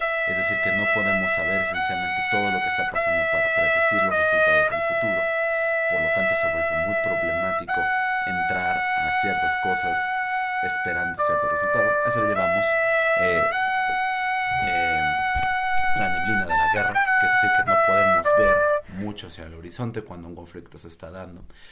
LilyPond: \new Staff \with { instrumentName = "trumpet" } { \time 4/4 \tempo 4 = 102 e''2. fis''4~ | fis''4 e''2 dis''4 | e''1~ | e''4 fis''2.~ |
fis''2. d''4~ | d''4 e''2 fis''4~ | fis''1 | a''8 fis''16 g''16 fis''4 e''4 d''4 | }